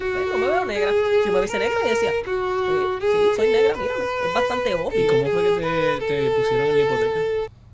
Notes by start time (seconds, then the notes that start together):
0.00 F#4
0.74 G#4
1.48 A#4
2.26 F#4
3.00 G#4
3.38 A4
3.73 B4
4.91 A4
5.25 G#4
5.62 B4
5.99 A4